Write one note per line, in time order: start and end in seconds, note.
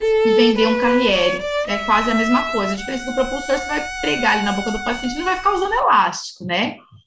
0.01 0.55 A4
0.55 1.10 B4
1.11 1.39 C#5
1.39 1.67 D5
1.67 2.77 E5
2.77 5.82 F#5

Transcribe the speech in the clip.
e vender um carriere, é quase a mesma coisa. A diferença é que o propulsor você vai pregar ali na boca do paciente, ele não vai ficar usando elástico, né?